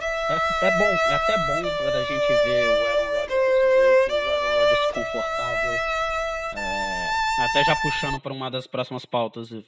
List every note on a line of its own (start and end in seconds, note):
0.00 1.63 E5
1.63 3.27 D5
3.29 4.09 C5
4.09 4.91 D5
4.94 6.55 E5
6.55 8.17 A5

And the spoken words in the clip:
É, é bom, é até bom para a gente ver o Aaron Rodgers desse jeito, o Aaron Rodgers confortável. É, até já puxando para uma das próximas pautas,